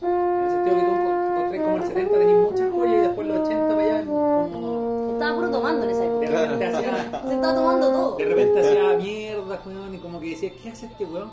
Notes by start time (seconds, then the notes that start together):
0.02 F4
1.55 D#4
1.79 F4
1.94 F#4
2.05 G#4
2.50 F#4
2.71 F4
3.18 D#4
4.05 D4
4.51 A#3
7.21 C4
8.16 G#4